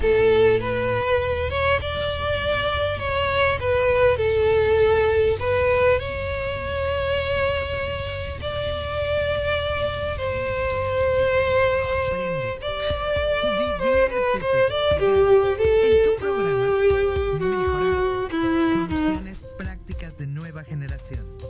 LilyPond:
\new Staff \with { instrumentName = "violin" } { \time 4/4 \tempo 4 = 100 a'4 b'4. cis''8 d''4~ | d''4 cis''4 b'4 a'4~ | a'4 b'4 cis''2~ | cis''2 d''2~ |
d''4 c''2.~ | c''4 d''2 c''8 b'8 | c''8 d''8 g'4 a'4 g'4~ | g'4 fis'4. e'4 dis'8 | }